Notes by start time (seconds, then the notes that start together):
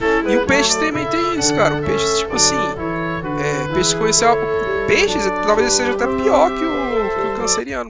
0.00 A3 C#4 E4 A4
0.21 G#3 B3 B4
0.45 F#3 A3 A4 C#5
0.68 D5
0.91 C#3 E4 E5
1.36 D3 D4 F#5
1.82 A3 C#4 E5
2.29 F#3 D4 D5
2.76 E3 E4 C#5
3.22 D3 F#4 B4
3.68 E3 E4 G#4
4.14 A3 A4 C#5
4.64 G3
5.06 F#3 D4 D5
5.55 G3 G4 B4
5.98 C4 E5
6.45 G4 C5
6.70 B3
6.89 A3
6.96 A4
7.16 G3
7.39 F#3 D5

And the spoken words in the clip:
E o peixe também tem isso, cara. O peixe, tipo assim. É, peixe conhecer. a- O, o peixe talvez ele seja até pior que o, que o canceriano.